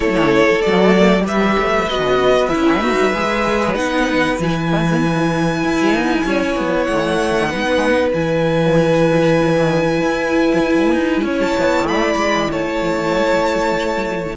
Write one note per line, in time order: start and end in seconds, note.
0.00 0.61 A3
0.00 0.62 E4
0.00 1.23 A4
0.00 0.61 C#5
0.61 1.25 F#3
0.61 1.24 F#4
0.61 1.24 D5
1.24 1.56 G3
1.24 1.86 G4
1.24 6.25 B4
1.24 1.89 E5
1.58 1.90 A3
1.89 2.53 B3
1.89 2.48 F#4
1.89 2.47 D#5
2.47 2.79 E4
2.47 3.72 E5
2.54 2.80 C#4
2.80 3.12 D#4
2.80 3.12 F#4
3.14 3.75 G#3
3.14 3.74 G#4
3.74 4.37 B3
3.74 4.37 D#4
3.74 4.37 F#5
4.37 5.63 E3
4.37 7.50 E4
4.37 6.83 G#5
5.63 5.93 E4
5.93 6.24 D#4
6.24 6.56 C#4
6.24 7.49 C#5
6.56 6.87 B3
6.83 7.49 A3
6.83 8.08 F#5
7.49 8.12 B3
7.49 8.13 D#4
7.49 11.24 B4
8.13 10.01 E3
8.13 14.35 E4
8.13 11.39 G#5
10.01 10.92 E4
10.92 11.21 D#4
11.21 11.53 C#4
11.21 11.87 C#5
11.39 11.86 A5
11.57 11.84 B3
11.84 12.15 A3
11.84 12.50 B5
11.91 12.51 D5
12.16 12.47 G#3
12.50 14.35 A3
12.50 14.35 C#5
12.50 14.35 A5